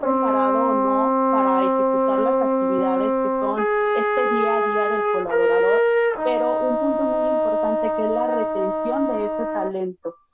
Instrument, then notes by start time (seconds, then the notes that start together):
trombone
0.00 C4
3.57 G#4
5.30 A#4
6.16 D#4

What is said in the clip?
preparado o no para ejecutar las actividades que son este día a día del colaborador, pero un punto muy importante que es la retención de ese talento.